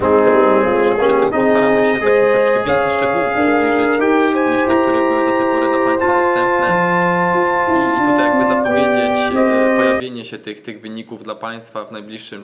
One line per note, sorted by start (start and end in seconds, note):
0.00 0.32 G#3
0.00 0.98 C4
0.00 0.63 D#4
0.00 1.31 G#4
0.32 0.66 G3
0.63 0.98 G#3
0.63 0.97 F4
0.98 1.31 A#3
0.98 1.31 C#4
0.98 1.32 G4
1.31 2.00 C4
1.31 1.98 D#4
1.31 1.99 G#4
1.31 2.64 D#5
2.00 2.66 G#3
2.00 3.99 G#4
2.00 2.64 C5
2.64 3.33 C#4
2.64 3.31 C#5
2.64 4.00 F5
3.34 3.98 D4
3.34 4.33 A#4
3.98 4.64 D#4
3.98 5.99 G4
3.98 4.34 G5
4.33 8.00 C5
4.33 4.68 G#5
4.66 5.99 E4
4.66 5.99 A#5
5.99 8.67 F4
5.99 6.66 F4
5.99 8.64 A5
6.66 7.33 F3
7.33 7.66 F4
7.67 7.98 E4
7.98 8.31 D4
7.98 9.34 D5
8.31 8.65 C4
8.64 9.31 B3
8.64 9.30 G5
8.70 10.00 G4
9.31 9.98 C4
9.31 10.00 C5
9.31 10.00 D#5